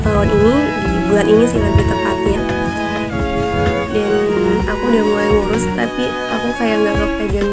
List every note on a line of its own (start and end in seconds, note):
0.00 0.38 E4
0.00 0.80 B4
0.00 1.16 E5
0.00 1.59 G#5
0.43 0.81 D#4
0.81 1.20 C#4
0.81 1.55 E4
1.16 1.57 B3
1.16 1.55 D#5
1.55 2.33 A3
1.55 2.70 F#4
1.55 2.32 C#5
1.55 2.36 A#5
2.33 2.71 B3
2.33 3.11 D#5
2.33 3.09 G#5
2.72 3.10 G#3
2.72 3.10 B4
3.09 3.48 C#4
3.09 3.87 G#4
3.09 4.26 C#5
3.09 3.86 F5
3.49 3.87 B3
3.87 4.25 A#3
3.87 6.56 F#4
3.87 4.27 F#5
4.27 4.64 F#3
4.27 4.64 A#4
4.27 5.79 A#5
4.64 5.03 G#3
4.64 5.03 B4
5.03 5.41 A#3
5.03 5.42 C#5
5.42 5.80 F#3
5.42 5.80 A#4
5.79 6.56 B3
5.79 6.54 D#5
5.79 7.30 G#5
6.54 7.30 C#4
6.54 7.30 E4
6.54 7.30 C#5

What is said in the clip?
tahun ini di bulan ini sih lebih tepatnya. Dan aku udah mulai ngurus tapi aku kayak nggak kepegang